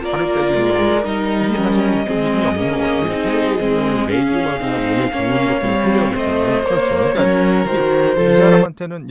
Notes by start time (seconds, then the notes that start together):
0.00 A#3 F4 A#4 D5
0.54 G#3
1.03 G3 D#4 D#5
1.55 C#4
2.06 G#3 C4 G#4
2.54 A#3 C#4
3.07 C4 D#4
3.58 G#3 C4
4.09 C#4 F5
4.60 C4 D#4
5.12 A#3 C#4 C#5
5.61 G3 C4
6.13 A3 C5 D#5
6.63 A#3 C#5
7.15 F#3 C#4 A#4
7.65 D#3 F#4 C5
8.15 F3 F4 A4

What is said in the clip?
살을 빼주는 게 몸에 좋- 이게 사실은 그 기준이 없는 거거든요. 근데 텔레비에서는 매주마다 몸에 좋은 것들을 소개하고 있잖아요. 그렇죠. 그러니까 이게 이 사람한테는